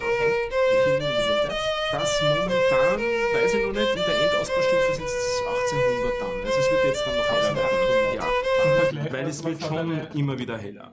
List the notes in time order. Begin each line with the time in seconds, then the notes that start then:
0.00 A#4
0.50 C5
1.00 D5
1.49 D#5
1.98 D5
2.47 C5
2.96 A#4
3.74 C5
3.96 D5
4.47 C5
4.98 B4
6.44 C5
6.94 D5
7.54 C5
8.21 B4
8.43 C5